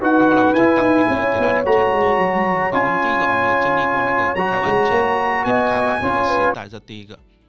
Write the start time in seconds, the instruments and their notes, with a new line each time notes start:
0.00 tuba D#4, trombone F#4, horn B4, trumpet F#5
0.53 tuba E4, trombone E4, trumpet G#5
0.78 tuba D#4
1.09 tuba C#4, horn C#5
1.39 tuba B3
1.65 tuba A3, trombone F#4, trumpet A#5
1.92 tuba G#3
2.18 tuba F#3
2.72 tuba C#4, trombone F4, trumpet G#5
4.35 tuba F#3, trombone F#4, trumpet A#5
4.65 tuba G#3
4.90 tuba A#3
5.44 tuba B3, horn D#5, trumpet G#5
6.01 tuba C#4, trombone F4, horn C#5
6.27 horn B4